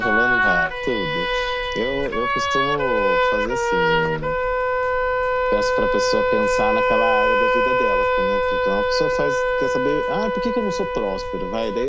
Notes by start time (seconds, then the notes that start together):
0.00 F#4
0.69 B4
2.11 C#5
2.78 B4
3.48 A#4
4.21 B4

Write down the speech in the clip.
rolando vai, tudo. Eu, eu costumo fazer assim, é... peço para a pessoa pensar naquela área da vida dela, né? Então a pessoa faz, quer saber, ah, por que, que eu não sou próspero? Vai, daí